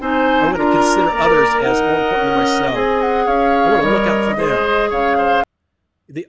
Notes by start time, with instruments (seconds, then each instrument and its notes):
0.00 bassoon C4, clarinet D#4, oboe C5, flute G#5
0.53 bassoon D4, clarinet F4, oboe A#4, flute A#5
1.07 bassoon A#3, clarinet A#4, oboe D5
1.61 bassoon D#4, oboe D#5, flute F#5
2.16 bassoon C#4
2.72 bassoon C4, clarinet G#4, flute G#5
3.00 flute F#5
3.25 bassoon C#4, oboe C#5, flute F5
3.81 bassoon G3, clarinet A#4, flute D#5
4.36 bassoon G#3, clarinet G#4, oboe C5
4.89 bassoon C#3, oboe C#5, flute F5
5.17 oboe C5